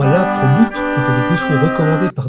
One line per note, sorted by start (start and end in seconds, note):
0.00 0.71 G3
0.00 0.68 B3
0.00 0.70 D4
0.00 0.69 G4
0.69 1.37 B3
0.69 1.39 D4
0.69 2.10 G4
0.69 1.40 D5
1.37 2.08 C4
1.37 1.74 C4
1.46 2.10 D#5
1.76 2.10 D4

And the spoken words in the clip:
à l'âpre lutte contre les défauts recommandés par